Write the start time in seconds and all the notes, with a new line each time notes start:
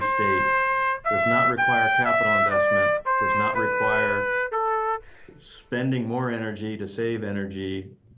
0.00 C5
1.04 E5
1.57 G5
2.05 E5
2.50 D5
3.05 C5
3.54 B4
4.52 A4